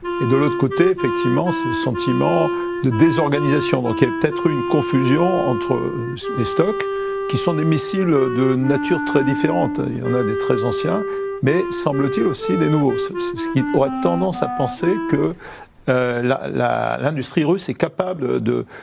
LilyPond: \new Staff \with { instrumentName = "clarinet" } { \time 4/4 \tempo 4 = 126 f'4. g'8 f'4 e'4 | f'2 e'4 f'4 | e'4 f'2.~ | f'4 g'2.~ |
g'4 fis'4 d'2~ | d'4 g'2. | f'4 g'4 a'4 g'8 f'8 | e'8 d'8 c'4 b4 e'4 | }